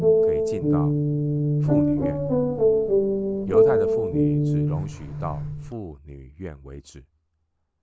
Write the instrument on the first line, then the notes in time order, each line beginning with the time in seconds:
tuba
0.00 A3
0.60 D3
1.67 D4
2.00 C#4
2.29 B3
2.58 A3
2.88 G3
3.51 A3
4.12 D3